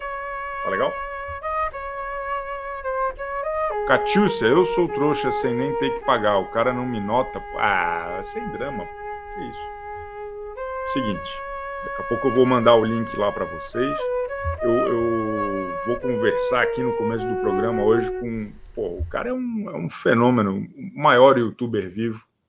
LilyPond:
\new Staff \with { instrumentName = "flute" } { \time 4/4 \tempo 4 = 105 cis''2~ cis''8 dis''8 cis''4~ | cis''4 c''8 cis''8 dis''8 gis'4 ais'8~ | ais'8 gis'4 ais'4 gis'4.~ | gis'1~ |
gis'2~ gis'8 c''4 cis''8~ | cis''1 | dis''8 b'8 cis''8 dis''8 cis''2 | b'4 ais'4 fis'2 | }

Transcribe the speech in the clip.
Tá legal? Catiúcia, eu sou trouxa sem nem ter que pagar. O cara não me nota. Ah, sem drama. Que isso? Seguinte, daqui a pouco eu vou mandar o link lá para vocês. Eu, eu, vou conversar aqui no começo do programa hoje com. Pô, o cara é um, é um fenômeno, o maior youtuber vivo,